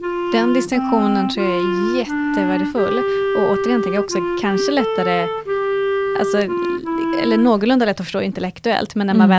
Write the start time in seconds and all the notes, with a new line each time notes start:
0.00 F4
0.69 C4
1.35 F4
2.05 D4
2.74 G4
4.08 F4
4.42 G4
4.75 A4
5.45 G4
6.45 F4
6.82 E4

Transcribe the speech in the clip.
Den distinktionen tror jag är jättevärdefull. Och återigen tänker jag också kanske lättare Alltså, eller någorlunda lätt att förstå intellektuellt men när man Mm.